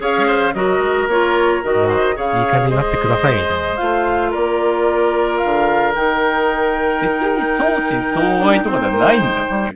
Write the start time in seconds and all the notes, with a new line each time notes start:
0.00 C#4 G#4 C#5 F5
0.26 C5
0.53 F#3 F#4 A#4 D#5
0.79 G#3
1.07 A#3 F4 C#5
1.63 D#3 F#4 D#5
1.88 C5
2.14 C#3 G#4 C#5 F5
2.68 G#3 C5 D#5
3.76 A3 F4 F5
4.30 A#3 A#4 D5
5.37 F5
5.43 D3
5.94 D#3 D#4 G5
8.10 D#4
8.38 D4
8.65 C4 C5
8.91 A#3
9.19 G#3
9.49 G3